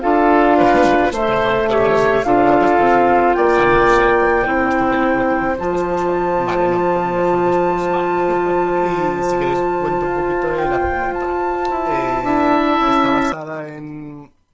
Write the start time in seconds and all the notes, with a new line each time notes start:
0.00 D4 F4 A4 F5
0.57 B4
1.12 A3 A4 C5 E5
1.69 G4 C#5
2.23 D4 F4 A4 F5
2.79 C4
3.33 A#3 D5 G5
4.44 C4 E4 C5
5.58 F3 F4 A5
10.02 F4
10.57 G5
11.13 A5
11.70 E4
12.23 D4 E4 E5
12.79 C#4